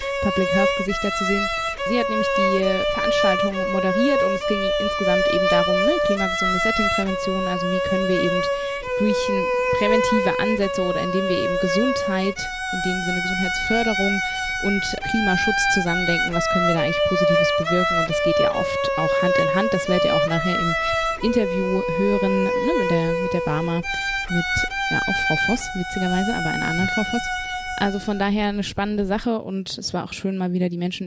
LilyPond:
\new Staff \with { instrumentName = "violin" } { \time 4/4 \tempo 4 = 68 cis''4 e''4 cis''4 d''4 | cis''4 d''2 e''4 | cis''2 b'2 | cis''2 fis''2~ |
fis''4 g''4 fis''8 e''8 d''4 | e''8 d''8 cis''4. d''8 e''4 | b'2. g''8 fis''8 | g''4 fis''2. | }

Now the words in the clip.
Public Health Gesichter zu sehen. Sie hat nämlich die äh, Veranstaltung moderiert und es ging insgesamt eben darum, ne, klimagesunde Settingprävention, also wie können wir eben durch präventive Ansätze oder indem wir eben Gesundheit in dem Sinne Gesundheitsförderung und Klimaschutz zusammendenken, was können wir da eigentlich Positives bewirken und das geht ja oft auch Hand in Hand, das werdet ihr auch nachher im Interview hören ne, mit der mit der Barmer, mit ja auch Frau Voss, witzigerweise, aber einer anderen Frau Voss. Also von daher eine spannende Sache und es war auch schön mal wieder die Menschen